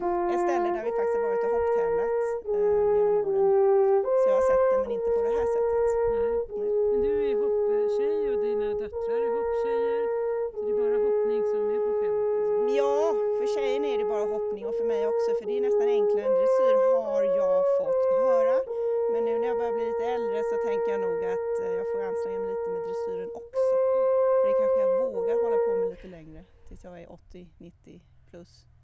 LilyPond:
\new Staff \with { instrumentName = "horn" } { \time 4/4 \tempo 4 = 74 f'4 ais'2 gis'4 | g'4 c''4 ais'2 | gis'2. ais'4~ | ais'4 gis'2.~ |
gis'2 ais'4 gis'4 | c''4 cis''4 c''4 ais'4~ | ais'1~ | ais'4 c''2 ais'4 | }